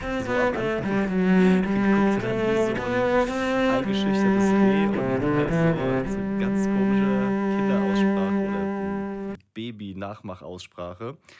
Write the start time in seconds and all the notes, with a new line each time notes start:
0.01 C4
0.26 B3
0.55 A3
0.84 G3
1.08 F#3
1.65 G3
2.20 A3
2.77 B3
3.28 C4
3.83 G3
4.96 C3
5.20 D3
5.49 E3
5.76 C3
6.06 G3